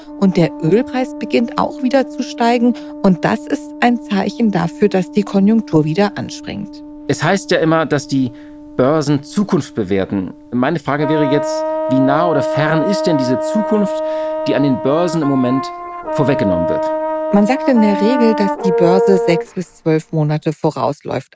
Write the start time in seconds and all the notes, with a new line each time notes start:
0.00 D4
10.99 D#4
15.21 F4
16.05 D#4
17.74 D4
18.60 A#3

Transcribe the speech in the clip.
Und der Ölpreis beginnt auch wieder zu steigen. Und das ist ein Zeichen dafür, dass die Konjunktur wieder anspringt. Es heißt ja immer, dass die Börsen Zukunft bewerten. Meine Frage wäre jetzt, wie nah oder fern ist denn diese Zukunft, die an den Börsen im Moment vorweggenommen wird? Man sagt in der Regel, dass die Börse sechs bis zwölf Monate vorausläuft.